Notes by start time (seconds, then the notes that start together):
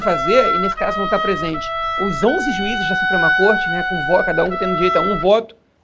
0.00 E5
0.76 D#5
1.52 E5
2.26 F#5
4.50 E5